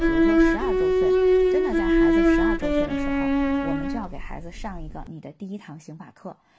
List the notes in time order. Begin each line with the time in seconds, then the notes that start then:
0.00 E4
0.60 F#4
1.72 E4
2.61 D4
2.88 C#4